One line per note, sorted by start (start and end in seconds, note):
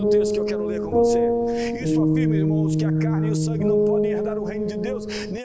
0.00 0.90 G#3
0.92 1.81 A#3
1.81 3.59 D#3
3.59 5.38 G#3